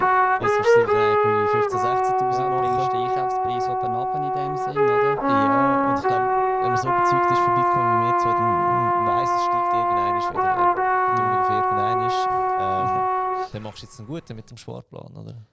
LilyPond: \new Staff \with { instrumentName = "trombone" } { \time 4/4 \tempo 4 = 142 fis'4 gis'8 ais'8 gis'2 | fis'1~ | fis'2.~ fis'16 gis'8.~ | gis'16 cis'2 fis'4.~ fis'16~ |
fis'16 f'2.~ f'8.~ | f'1~ | f'8 fis'8 f'8 fis'2~ fis'8~ | fis'1 | }